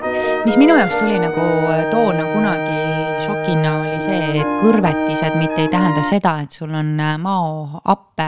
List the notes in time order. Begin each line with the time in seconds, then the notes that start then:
0.00 B3 D#4 F#4 D#5
0.21 A#3
0.43 G#3 B4 F5
0.89 A#3 D4 A#4
1.12 F#5
1.32 D#3 D#4
1.77 G5
3.95 D#4
4.37 D4 F4 G#5
4.82 D#4 G5
5.49 G#5
5.71 D4 F4 A#5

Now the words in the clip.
Mis minu jaoks tuli nagu toona kunagi šokina, oli see, et kõrvetised mitte ei tähenda seda, et sul on maohappe